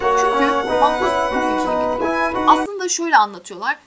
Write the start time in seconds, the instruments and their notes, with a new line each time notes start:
0.00 tuba A#3, trombone F#4, saxophone C#5, violin F#5
0.32 trombone C#4
0.68 tuba B3, trombone D#4, saxophone B4
1.01 tuba C#4, trombone E4
1.31 tuba D#4, trombone F#4
1.65 tuba B3, trombone D#4
1.99 tuba E4, trombone E4, violin G#5
2.33 tuba D#4, trombone F#4, violin F#5